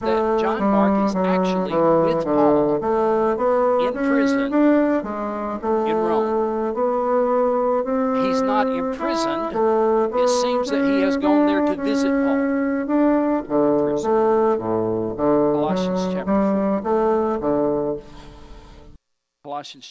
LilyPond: \new Staff \with { instrumentName = "bassoon" } { \time 4/4 \tempo 4 = 107 a4 g4 fis4 e4 | d4 a4 b4 cis'4 | d'4 gis4 a2 | b2 c'2 |
e'4 a4 b4 cis'4 | d'4 cis'2 d'4 | d4 a4 a,4 d4 | fis4 g4 a4 d4 | }